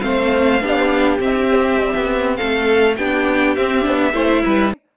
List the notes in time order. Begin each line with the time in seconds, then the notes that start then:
0.00 A3 C4 C5 F5
0.60 B3 D4 G4
1.19 C4 E5
1.94 B3
2.36 A3 A4 F5
2.96 B3 D4 G4 G5
3.55 C4 E5
3.82 B3 D4
4.12 A3 E4 C5
4.44 G3 B4